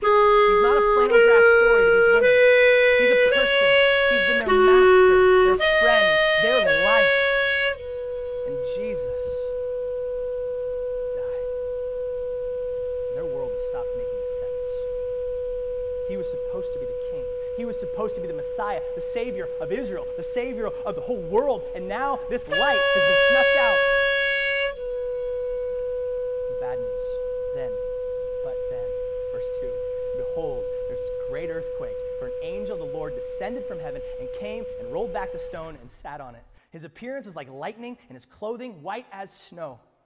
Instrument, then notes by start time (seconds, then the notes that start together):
clarinet
0.02 G#4
1.10 A#4
2.21 B4
3.31 C#5
4.46 F#4
5.59 D#5
6.66 C#5
7.75 B4
22.51 C#5
24.73 B4